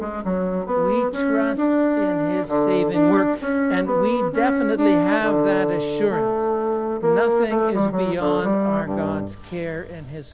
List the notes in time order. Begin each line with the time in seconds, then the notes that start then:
0.00 G#3
0.24 F#3
0.66 B3
1.12 C#4
1.56 D4
2.48 D3
2.92 D4
3.41 C#4
3.85 B3
4.32 C#4
4.76 D4
5.21 D3
6.10 A3
7.01 A#3
7.49 A3
7.74 G3
7.91 F#3
8.19 D3
8.43 G3
8.85 G2